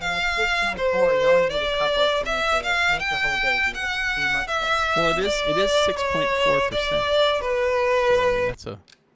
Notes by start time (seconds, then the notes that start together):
0.00 F5
0.77 C5
1.49 D5
2.25 E5
2.63 F5
2.99 G5
3.74 F#5
4.47 E5
5.24 D5
5.96 C#5
6.71 D5
7.41 B4